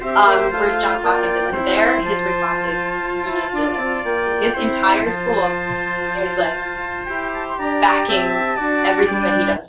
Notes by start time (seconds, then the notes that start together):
0.00 C4 G4 C5 E5
0.25 A#3
0.50 A3 F4 F5
1.01 A#3 D5 G5
1.52 C4 E4 C5
2.01 F3 F4 A5
3.02 F4
3.24 E4
3.52 D4 D5
3.77 C4
4.04 A#3 G5
4.54 C4 E4 C5
5.04 F3 F4 A5
6.54 F4
7.04 E4 G4 G5
7.33 A5
7.47 C6
7.58 D4 D5 A#5
8.07 C4 E5 A5
8.56 D4 F#4 D5
9.06 G3 D4 G5